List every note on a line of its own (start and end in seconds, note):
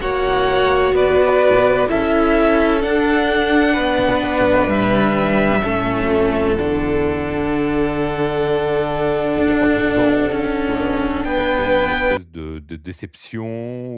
0.00 0.92 A#3
0.00 1.88 F#4
0.00 0.95 C#5
0.00 0.94 F#5
0.92 1.86 B3
0.92 1.88 B4
0.92 1.89 D5
1.88 2.84 C#4
1.88 2.80 E4
1.88 3.73 A4
1.88 2.81 E5
2.80 5.62 D4
2.80 3.77 D4
2.80 4.69 F#5
3.73 4.67 B3
3.73 5.60 B4
4.67 5.61 G3
4.67 6.55 E5
5.62 6.58 A3
5.62 6.56 C#4
5.62 11.26 A4
6.55 9.38 D3
6.55 12.17 D4
6.55 11.24 F#5
9.38 10.31 D4
10.31 11.24 C#4
11.24 12.17 B3
11.24 12.17 B4
11.24 12.17 G5